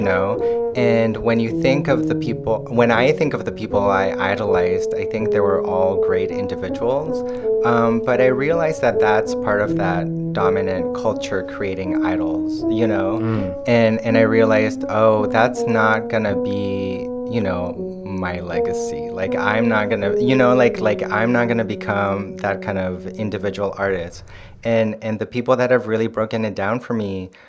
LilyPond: \new Staff \with { instrumentName = "tuba" } { \time 4/4 \tempo 4 = 81 b8 ais8 gis4 e8 dis8 cis4 | fis4 b4 a4 gis4 | a8 b8 cis'8 b8 a4 gis8 cis'8 | a8 b8 e4 a8 b8 cis'4 |
dis'4 e'4 cis'4 c'4 | cis'8 b8 ais4 b2 | fis4 ais4 b4 gis4 | fis1 | }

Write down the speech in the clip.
know? And when you think of the people, when I think of the people I idolized, I think they were all great individuals. Um, but I realized that that's part of that dominant culture creating idols, you know? And, and I realized, oh, that's not gonna be, you know, my legacy. Like I'm not gonna, you know, like like I'm not gonna become that kind of individual artist. And and the people that have really broken it down for me